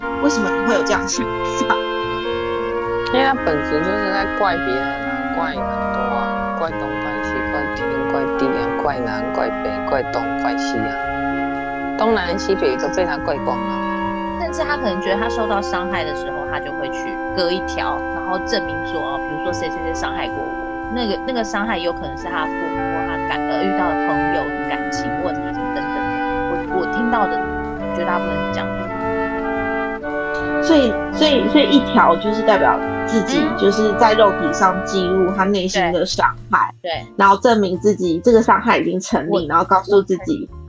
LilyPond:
<<
  \new Staff \with { instrumentName = "flute" } { \time 4/4 \tempo 4 = 54 ais'4 c''4 cis''4 dis''4 | f''4 dis''8 cis''8 c''4 cis''4 | dis''4 f''2 gis''4 | ais''4 gis''4 g''2~ |
g''1 | a''8 g''16 a''16 fis''8 g''8 fis''4 g''4 | fis''4 e''2 d''4 | e''2 d''2 | }
  \new Staff \with { instrumentName = "oboe" } { \time 4/4 f'4 c''4. ais'8 gis'4~ | gis'4 ais'4 gis'4. g'8 | gis'1 | cis''4 c''2.~ |
c''1 | a'2. b'4 | fis'4 b'4 a'8 g'8 fis'4 | b'4 a'8 g'8 fis'2 | }
  \new Staff \with { instrumentName = "clarinet" } { \time 4/4 cis'4 f'2 dis'4 | cis'8 c'8 ais4 dis'4 cis'4 | c'4 cis'2 dis'4 | e'4 f'2 e'4~ |
e'1~ | e'4 d'2.~ | d'2 cis'4 d'4~ | d'4 cis'4 a2 | }
  \new Staff \with { instrumentName = "bassoon" } { \time 4/4 ais4 a4 ais4 c'4 | cis'4 g4 gis4 ais4 | gis4 cis'2 c'4 | g4 gis8 ais8 c'2~ |
c'1 | cis'4 d'4 cis'4 b4 | a4 g4 a4 d4 | g4 a4 d2 | }
>>